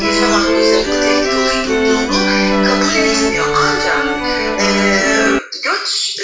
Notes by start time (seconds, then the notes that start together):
0.00 G#3 E4 B4 E5
0.41 A3 A4 C5
0.83 B3 D4 G4 D5
1.24 C4 E5
1.67 A3 A4 F#5
2.04 G3 D4 B4
2.12 G5
2.50 E5
2.91 A3 C#4 A4
3.31 D3 D4 F#5
3.76 D4
3.96 C#4
4.18 B3 B4
4.37 A3
4.58 G3 E5
5.01 A3 C#4 A4
5.24 G4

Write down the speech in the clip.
yaşam hakkı üzerinde tehdit oluşturduğunu kabul etmiyor. Ancak E, göç,